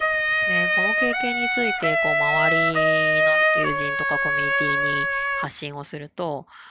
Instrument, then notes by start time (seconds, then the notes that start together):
trumpet
0.00 D#5
1.12 F#5
1.82 E5
2.74 D#5
3.64 C#5